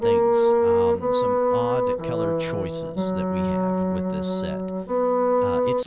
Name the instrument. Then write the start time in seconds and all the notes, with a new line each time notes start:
bassoon
0.00 A#3
0.99 B3
1.98 E3
2.94 F#3
4.86 B3